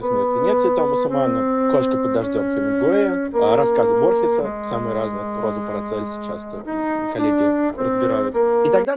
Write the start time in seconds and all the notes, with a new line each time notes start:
0.00 B3
1.09 C4
2.19 C#4
3.32 A#3
4.42 G#3
6.65 D#4
7.17 D4
7.76 C4
8.33 A#3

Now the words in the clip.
«Смерть Венеции» Томаса Манна, «Кошка под дождем» Хемингуэя, а, рассказы Борхеса, самые разные, вот «Розу Парацельса» часто коллеги разбирают. И тогда